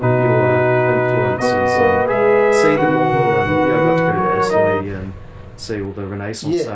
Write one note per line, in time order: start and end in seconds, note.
0.00 1.39 B2
0.00 1.39 D#4
0.00 1.38 F#4
0.00 1.37 B4
1.37 1.74 B3
1.37 2.06 F#4
1.37 3.12 B4
1.37 2.06 D#5
1.77 2.10 A#3
2.06 2.77 G#3
2.06 2.75 G#4
2.06 2.77 E5
2.76 3.11 D#3
2.76 4.49 F#4
2.76 4.15 F#5
3.11 3.45 C#3
3.11 3.46 A#4
3.46 3.79 D#3
3.46 4.15 B4
3.79 4.14 E3
4.14 4.83 F#3
4.14 4.85 A#4
4.14 4.49 C#5
4.49 4.84 D#4
4.49 4.84 D#5